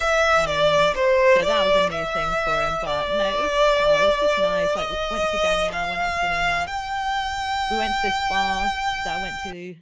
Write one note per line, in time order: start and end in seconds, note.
0.00 0.46 E5
0.46 0.94 D5
0.95 1.42 C5
1.42 1.89 D5
1.91 2.86 E5
2.86 4.76 D5
4.76 5.71 D#5
5.72 6.67 F5
6.67 9.52 G5